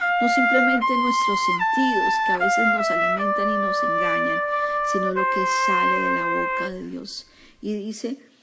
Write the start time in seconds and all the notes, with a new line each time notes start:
0.00 F5
0.80 C6
1.59 A5
2.39 F5
2.78 E5
3.18 D5
5.15 C5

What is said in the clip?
No simplemente nuestros sentidos que a veces nos alimentan y nos engañan, sino lo que sale de la boca de Dios. Y dice,